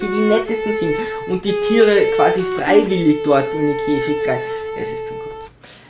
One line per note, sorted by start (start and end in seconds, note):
0.00 0.45 F#4
0.45 1.40 A4
1.45 1.92 G#4
1.92 2.38 A4
2.38 2.62 F#4
2.63 2.87 D4
2.88 5.48 A4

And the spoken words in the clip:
sie die nettesten sind und die Tiere quasi freiwillig dort in den Käfig rein. Es ist zum Kotzen.